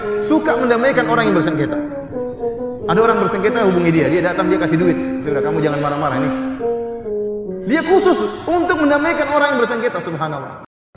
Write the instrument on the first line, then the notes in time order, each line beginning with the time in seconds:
tuba
0.00 G#3
0.47 A#3
0.90 D#3
1.22 D#4
1.68 D4
1.87 C#4
2.13 B3
2.39 A#3
2.57 B3
2.81 G#3
3.03 A#3
3.46 B3
3.95 C#4
4.34 D#4
4.80 C4
5.24 G#3
5.67 C#4
6.12 C4
6.59 A#3
7.03 G#3
7.45 F#3
7.89 G#3